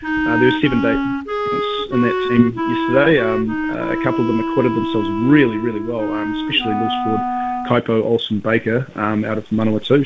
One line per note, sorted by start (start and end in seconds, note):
0.02 0.61 D#4
0.61 1.23 C#4
1.25 1.87 G#4
1.88 2.50 F#4
2.54 3.14 E4
3.14 3.44 F#4
3.44 3.76 D#4
3.77 5.94 E4
5.94 6.56 D#4
6.56 7.79 B3